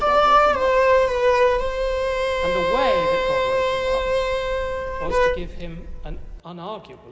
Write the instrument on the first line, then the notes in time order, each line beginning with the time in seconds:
viola
0.00 D5
0.54 C5
1.07 B4
1.59 C5
5.10 B4